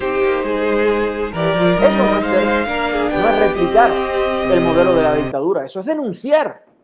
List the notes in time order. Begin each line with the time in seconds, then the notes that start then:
0.00 C4 D#4 G4 C5
0.23 A#3
0.43 G#3 G#4
1.31 E3 G4 A#4 D5
1.54 F3 F4
1.77 G3 D#4 D#5
2.21 G#3 C5 F5
2.65 A#3 D4 A#4
2.91 G#4
3.10 B3 G4 G5
3.55 C4 D#5
4.44 C3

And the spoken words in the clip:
Eso no es ser no es replicar el modelo de la dictadura, eso es denunciar